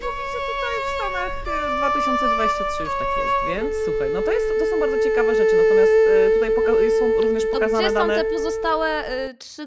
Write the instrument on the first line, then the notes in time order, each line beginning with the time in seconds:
viola
0.01 C#5
1.45 D5
2.85 C#5
3.57 A4